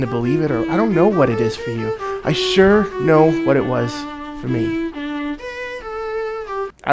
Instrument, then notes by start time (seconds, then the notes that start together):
viola
0.03 G4
0.23 F4
0.48 E4
0.91 F4
1.11 G4
1.31 A4
1.57 A#4
1.77 A4
1.98 G4
2.23 F#4
2.70 G4
2.90 F#4
3.13 E4
3.56 D4
4.47 E4
4.93 D4
5.38 B4
5.81 A4
6.47 G4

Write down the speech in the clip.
to believe it, or I don't know what it is for you. I sure know what it was for me. I